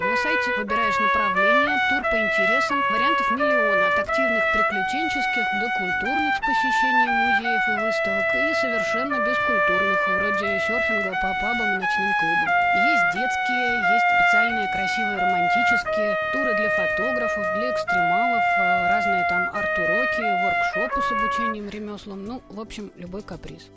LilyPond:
\new Staff \with { instrumentName = "trumpet" } { \time 4/4 \tempo 4 = 89 b'4 cis''4 d''8 fis''8 e''4 | cis''4 d''4 e''4 fis''4~ | fis''4 g''8 a''4 g''8 fis''8 e''8~ | e''4. d''2 e''8~ |
e''8 fis''4 gis''4 f''4 fis''8~ | fis''8 f''4 fis''4 f''4 dis''8~ | dis''2~ dis''8 f''4.~ | f''4 dis''4 f''8. dis''16 cis''4 | }